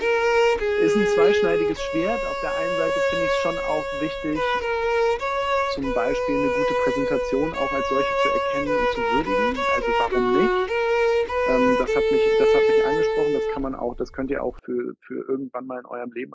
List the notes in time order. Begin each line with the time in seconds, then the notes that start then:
0.00 A#4
0.59 G#4
1.76 C#5
4.35 B4
4.61 A#4
5.19 C#5
5.83 B4
7.53 C#5
8.66 B4
8.94 A#4
9.25 B4
9.55 C#5
9.81 A#4
10.10 F#4
10.68 A#4
11.28 B4
11.86 A4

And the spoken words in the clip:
ist ein zweischneidiges Schwert. Auf der einen Seite finde ich es schon auch wichtig, zum Beispiel eine gute Präsentation auch als solche zu erkennen und zu würdigen. Also warum nicht? Ähm, das hat mich, das hat mich angesprochen. Das kann man auch, das könnt ihr auch für, für irgendwann mal in eurem Leben